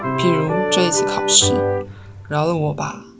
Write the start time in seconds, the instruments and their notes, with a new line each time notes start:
0.00 tuba C3, trombone E4, horn G4, trumpet C5
0.47 tuba F#3, trombone D4, horn A4, trumpet D5
0.92 tuba G3, horn G4, trumpet B4
1.38 tuba G2, trombone B3, horn D4, trumpet G4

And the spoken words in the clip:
譬如这一次考试，饶了我吧。